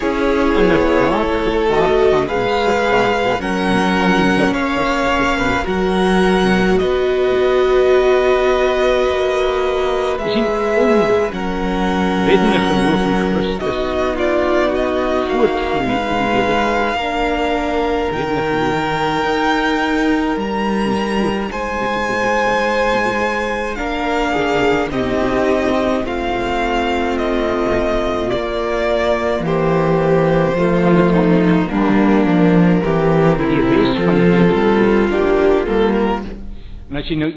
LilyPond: <<
  \new Staff \with { instrumentName = "violin" } { \time 4/4 \tempo 4 = 53 cis''4. dis''8 f''4 fis''4 | f''4 fis''4 dis''2~ | dis''4 e''4 fis''2 | dis''8 d''8 dis''8 f''2~ f''8 |
g''2 ais''4 gis''4~ | gis''4 f''4 dis''4 f''4 | dis''4 d''4 c''2 | ais'2 a'4 g'8 a'16 ais'16 | }
  \new Staff \with { instrumentName = "violin" } { \time 4/4 gis'4 a'4 b'4 ais'4 | cis''8. b'16 ais'4 b'2~ | b'2 ais'2 | fis'8 f'8 fis'4 b'4 ais'4~ |
ais'2. c''4~ | c''4 ais'8 gis'8 g'4 f'4~ | f'2 g'4 f'8 dis'8 | d'4 g'8 e'8 f'2 | }
  \new Staff \with { instrumentName = "viola" } { \time 4/4 e'4. fis'8 gis'4 cis'4~ | cis'4 fis'2.~ | fis'4 gis'4 cis'2 | dis'2. d'4 |
dis'1~ | dis'4 d'4 dis'4 c'4~ | c'4 ais2 a4 | ais4 c'2 d'8 ais8 | }
  \new Staff \with { instrumentName = "cello" } { \time 4/4 cis'8 b8 a4 gis4 fis4 | ais4 fis4 b2 | ais4 gis4 fis2 | b4. ais8 gis4 ais4 |
dis4 dis'4 g4 gis4~ | gis4 ais4 c'4 a4~ | a4 ais4 e4 f4 | g8 f8 e8 c8 f8 g8 ais8 g8 | }
>>